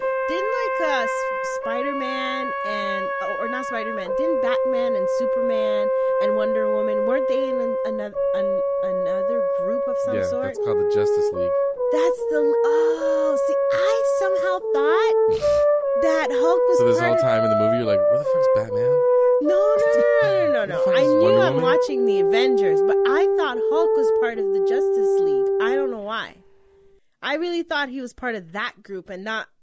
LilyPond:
\new Staff \with { instrumentName = "horn" } { \time 4/4 \tempo 4 = 74 c''2 cis''2~ | cis''4 c''2.~ | c''2 cis''2~ | cis''4 gis'4 cis''8 b'8 ais'4 |
cis''2 a'4 d''8 cis''8 | b'4 e''4 d''8 c''8 b'4 | d''4. c''4 b'8 g'4~ | g'4 a'4 g'2 | }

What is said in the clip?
Didn't like uh Spider Man and or not Spider Man? Didn't Batman and Superman and Wonder Woman weren't they in an, another an, another group of some yeah, sort? that's called the Justice League. That's the oh. See, I somehow thought that Hulk was So this whole of, time in the movie, you're like, where the fuck's Batman? No, no, no, no, no, no, no. I knew Wonder I'm Woman? watching the Avengers, but I thought Hulk was part of the Justice League. I don't know why. I really thought he was part of that group and not